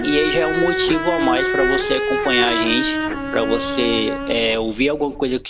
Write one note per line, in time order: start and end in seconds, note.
0.00 0.89 F#4
0.92 1.36 E4
1.36 1.80 F#4
1.80 2.25 G#4
2.25 2.47 F#4
2.47 2.67 E4
2.67 3.11 D#4
3.12 4.45 C#4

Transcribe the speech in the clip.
e aí já é um motivo a mais para você acompanhar a gente, para você é, ouvir alguma coisa que